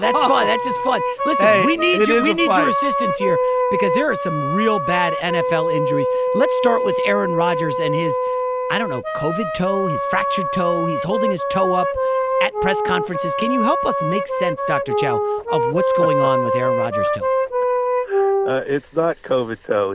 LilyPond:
\new Staff \with { instrumentName = "saxophone" } { \time 4/4 \tempo 4 = 103 b'2 cis''4 dis''4 | cis''4. b'4. cis''4~ | cis''4 b'2.~ | b'2.~ b'8 dis''8~ |
dis''8 cis''2~ cis''8 c''8 cis''8~ | cis''8 c''4 gis'4 cis''4.~ | cis''8 c''8 cis''8 gis'4 ais'8 c''4~ | c''4 d''8 c''8 b'4 g'4 | }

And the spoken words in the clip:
That's fun. That's just fun. Listen, Hey, we need it your, we need fight. your assistance here because there are some real bad NFL injuries. Let's start with Aaron Rodgers and his I don't know, COVID toe, his fractured toe. He's holding his toe up at press conferences. Can you help us make sense, Dr. Chao, of what's going on with Aaron Rodgers' toe? Uh, it's not COVID toe.